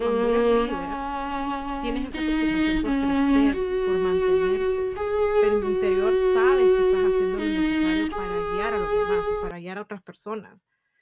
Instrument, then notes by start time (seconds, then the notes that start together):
viola
0.00 A#3
0.68 C#4
2.14 D#4
2.84 C#4
3.53 F#4
4.95 G#4
5.61 F#4
7.38 D#4
8.11 G#4